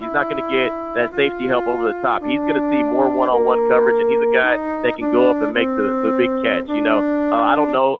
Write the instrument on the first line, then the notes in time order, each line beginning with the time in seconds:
bassoon
0.00 E4
1.11 F4
2.21 D4
3.31 A#3
4.42 D#4
4.99 D4
5.53 C4
6.67 D4